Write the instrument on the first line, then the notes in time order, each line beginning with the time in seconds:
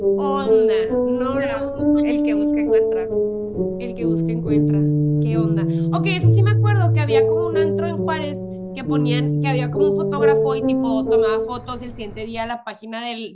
tuba
0.00 G3
0.45 A3
0.89 B3
1.34 C#4
1.78 D4
2.67 A3
3.09 G#3
3.56 F#3
3.99 E3
4.46 D3
5.30 E3
6.22 A2
7.08 A3
7.52 G3
7.96 F#3
8.84 D3
9.74 G3
10.18 A3
10.61 C4
11.06 A3